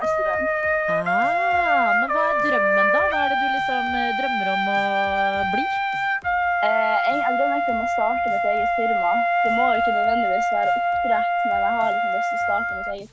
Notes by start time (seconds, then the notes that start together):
0.00 D#5
1.05 F5
2.08 D5
3.11 G5
6.24 F5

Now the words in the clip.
jeg er student. Ah, men hva er drømmen, da? Hva er det du liksom eh, drømmer om å bli? Eh, jeg, jeg drømmer egentlig om å starte mitt eget firma. Det må jo ikke nødvendigvis være oppdrett, men jeg har liksom lyst til å starte mitt eget